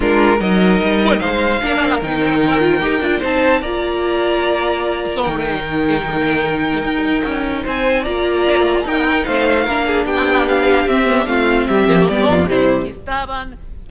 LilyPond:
<<
  \new Staff \with { instrumentName = "violin" } { \time 4/4 \tempo 4 = 149 ais'4 dis''2 f''4~ | f''4 g''2. | a''4 ais''2.~ | ais''4 g''2.~ |
g''2. gis''4 | ais''2 g''4 f''4~ | f''4 g''4 f''4 e''4 | f''4 e''4 d''4 c''4 | }
  \new Staff \with { instrumentName = "violin" } { \time 4/4 f'4 ais'2 c''4 | ais'1 | c''4 d''2.~ | d''4 ais'2.~ |
ais'2. c''4 | d''2 ais'4 c''4 | ais'8 gis'8 g'2. | f'4 g'4. f'8 e'4 | }
  \new Staff \with { instrumentName = "viola" } { \time 4/4 d'4 dis'2. | d'4 dis'4. f'8 g'8 f'8 | dis'4 f'2.~ | f'4 dis'2.~ |
dis'1 | f'2 dis'2 | d'2. c'8 b8 | c'2 b4 g4 | }
  \new Staff \with { instrumentName = "cello" } { \time 4/4 gis4 fis4 g4 gis4 | ais4 dis2 dis'8 d'8 | c'4 ais2.~ | ais4 dis2.~ |
dis4 dis'4 cis'4 c'4 | ais2 dis'4 a4 | ais4 b2 c'4 | a4 g8 f8 g8 f,8 c4 | }
>>